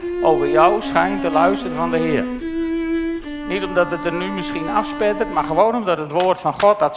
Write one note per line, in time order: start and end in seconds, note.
0.00 0.80 F4
0.81 1.60 C#4
1.60 2.40 B3
2.40 3.20 E4
3.24 5.62 D4